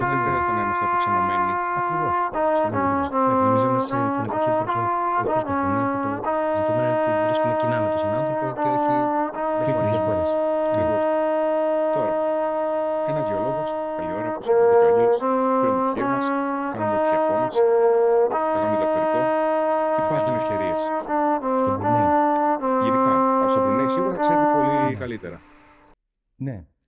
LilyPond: \new Staff \with { instrumentName = "trombone" } { \time 4/4 \tempo 4 = 77 f'2. dis'8 cis'8 | c'4 cis'8 dis'8 f'8. dis'16 cis'4 | dis'2. d'4 | dis'1~ |
dis'2~ dis'8 ais4 c'8~ | c'8 cis'4 dis'4 ais4 dis'8~ | dis'2. d'8 c'8 | d'4 c'2 d'4 | }